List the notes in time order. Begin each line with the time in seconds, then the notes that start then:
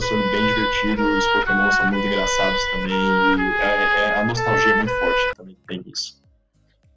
0.00 B4
0.97 A#4
1.45 F#4
1.91 B4
2.89 A#4
3.37 G#4
4.35 A4
4.86 B4